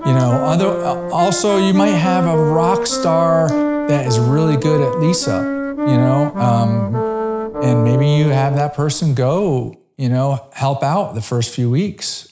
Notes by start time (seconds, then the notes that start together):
0.00 E4
0.28 C4
0.57 F3
1.16 F4
1.47 E4
1.72 D4
2.01 C4
2.31 A#3
2.88 C4
3.46 D4
4.04 A3
4.61 B3
5.20 C#4
5.75 D4
6.33 G3
6.91 A3
7.53 D3